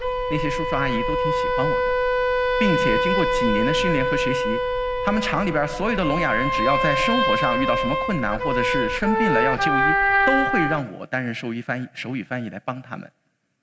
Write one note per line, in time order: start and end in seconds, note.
0.00 6.00 B4
6.01 8.38 C5
8.38 8.98 B4
9.02 9.57 A4
9.57 10.77 G4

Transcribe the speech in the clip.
那些叔叔阿姨都挺喜欢我的，并且经过几年的训练和学习，他们厂里边所有的聋哑人，只要在生活上遇到什么困难，或者是生病了要就医，都会让我担任手语翻译、手语翻译来帮他们。